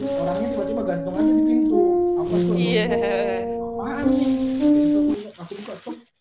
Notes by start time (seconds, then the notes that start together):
0.00 C#4
1.14 D#4
1.71 F4
2.29 F3
2.86 A#3
4.02 C4
4.59 D4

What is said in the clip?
orangnya tiba-tiba gantung aja di pintu. Aku pas tuh. Iya. Apaan nih? Habis itu aku aku buka tuh.